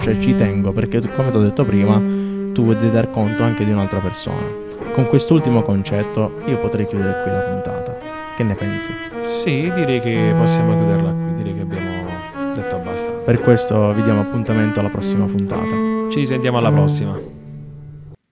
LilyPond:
\new Staff \with { instrumentName = "double bass" } { \time 4/4 \tempo 4 = 112 g2 c'4 g4~ | g4 c'4 d'4 dis'4 | gis4 ais4 dis4 gis4 | ais4 b2 dis'4 |
e'4 ais4 b4 e4~ | e2 e'8 dis'8 cis'8 b8 | ais4 b4 cis'4 d'4 | g4 a2 d4 | }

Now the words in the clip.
Cioè, ci tengo perché, come ti ho detto prima, tu devi dar conto anche di un'altra persona. E con quest'ultimo concetto, io potrei chiudere qui la puntata. Che ne pensi? Sì, direi che possiamo chiuderla qui. Direi che abbiamo detto abbastanza. Per questo vi diamo appuntamento alla prossima puntata. Ci sentiamo alla prossima.